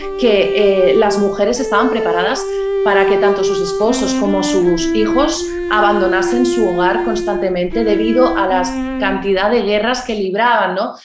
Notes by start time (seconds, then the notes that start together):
0.00 G4
1.56 A4
2.33 G4
3.86 C4
4.24 D4
4.64 E4
5.36 F4
7.72 E4
8.48 C4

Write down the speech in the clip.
que eh, las mujeres estaban preparadas para que tanto sus esposos como sus hijos abandonasen su hogar constantemente debido a las cantidad de guerras que libraban, ¿no?